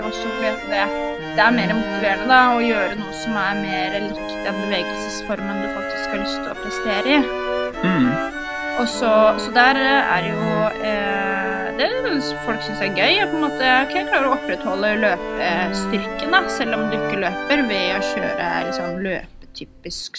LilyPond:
<<
  \new Staff \with { instrumentName = "violin" } { \time 4/4 \tempo 4 = 101 f''2 g''2 | f''4 g''2 gis''4~ | gis''4 e''2 fis''4 | d''4 e''4 fis''4 e''4~ |
e''1 | fis''1~ | fis''2 e''2 | d''4 g''4 d''4 e''4 | }
  \new Staff \with { instrumentName = "oboe" } { \time 4/4 c''4 ais'2.~ | ais'2. c''4~ | c''4 gis'2 cis''4 | b'4 a'8 g'8 fis'4 b'4 |
a'4. gis'8 a'2~ | a'1~ | a'4 b'2 a'8 g'8 | fis'4 g'2. | }
  \new Staff \with { instrumentName = "horn" } { \time 4/4 f'8 c'8 d'4 dis'2 | d'4 dis'2.~ | dis'4 cis'2 fis'4~ | fis'4 e'4 d'2 |
cis'4 b4 cis'2 | d'1~ | d'2. cis'4 | a4 d'2 c'4 | }
  \new Staff \with { instrumentName = "cello" } { \time 4/4 a4 ais4 dis8 f8 g8 gis8 | ais4 dis2 gis4~ | gis4 cis'2 ais4 | b4 cis'4 d'4 gis4 |
a4 e4 a2 | d2. d'4~ | d'8 cis'8 b8 a8 g4 a4 | d4 b2 c'4 | }
>>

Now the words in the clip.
jo også fordi at det, det er mer motiverende da, å gjøre noe som er mer likt den bevegelsesformen du faktisk har lyst til å prestere i. mm. Og så, så der er jo eh, Det folk syns er gøy. på en måte ok, klare å opprettholde løpestyrken, da, selv om du ikke løper, ved å kjøre sånn løpetypisk